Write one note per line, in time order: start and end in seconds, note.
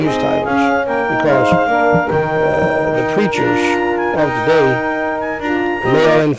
0.00 0.45 C4
0.00 0.43 D#4
0.00 0.83 G#4
0.00 0.44 D#5
0.44 1.06 C#4
0.44 0.86 C#4
0.44 0.86 F5
0.86 1.26 A#3
0.86 1.27 A#4
0.86 1.27 G5
1.06 1.66 D#4
1.26 1.66 G#3
1.26 1.69 C5
1.26 2.09 F5
1.66 2.08 A#3
1.66 2.08 D4
1.66 5.82 A#4
2.09 2.93 D#3
2.09 3.33 D#4
2.09 3.34 G5
2.93 3.32 D#4
3.32 4.15 D4
3.32 4.17 F4
3.32 3.97 A#5
3.97 4.15 G#5
4.15 5.39 D#4
4.15 5.42 D#4
4.15 5.19 G5
5.19 5.40 G#5
5.39 5.81 D4
5.39 5.80 F4
5.39 6.21 A#5
5.80 6.02 C4
5.80 6.01 G4
5.80 6.01 D#5
6.01 6.21 A#3
6.01 6.21 F4
6.01 6.21 D5